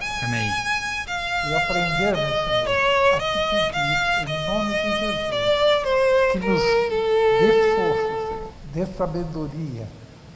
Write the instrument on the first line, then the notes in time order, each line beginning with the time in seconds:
violin
0.00 G#5
1.06 F5
2.14 D#5
2.66 C#5
3.19 D#5
3.72 F5
4.27 D#5
5.31 D5
5.84 C5
6.41 A#4
6.89 A4